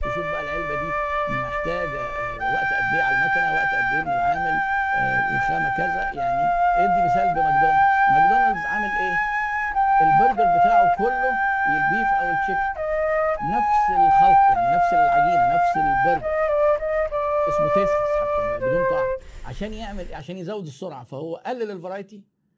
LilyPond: \new Staff \with { instrumentName = "flute" } { \time 4/4 \tempo 4 = 100 d''1 | g''2~ g''8. f''8 g''8.~ | g''2~ g''16 f''4.~ f''16~ | f''16 g''2 gis''4.~ gis''16~ |
gis''16 g''4 f''4 g''4.~ g''16~ | g''4~ g''16 dis''4 gis''4 g''8.~ | g''16 f''2 g''8. dis''8 d''8 | dis''8 d''2~ d''8 c''4 | }